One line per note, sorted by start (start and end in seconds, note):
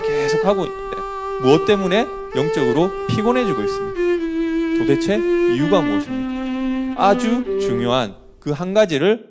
0.00 0.47 A4
0.49 2.32 G4
2.32 2.78 A4
2.80 3.95 G4
3.95 4.18 F4
4.18 5.11 E4
5.14 5.58 F4
5.58 6.04 D4
6.06 6.97 C4
6.97 7.43 B3
7.45 7.92 G3